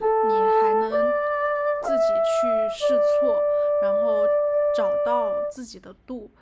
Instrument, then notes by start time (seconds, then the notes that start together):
horn
0.00 A4
0.91 D5
1.84 E5
2.80 D5